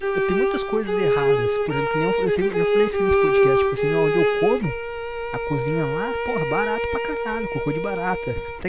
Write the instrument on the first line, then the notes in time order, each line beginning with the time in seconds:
violin
0.00 G4
0.86 G#4
1.69 A#4
2.26 G#4
2.40 G4
2.53 G#4
2.92 G4
3.76 G#4
4.62 A#4